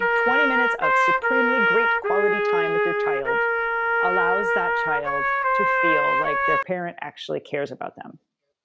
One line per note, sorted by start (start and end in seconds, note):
0.00 0.79 A#4
0.81 1.21 C5
1.22 2.02 A#4
2.04 3.25 G#4
3.25 5.04 A#4
5.04 5.43 C#5
5.43 6.24 C5
6.24 6.63 C#5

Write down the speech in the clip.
20 minutes of supremely great quality time with your child allows that child to feel like their parent actually cares about them.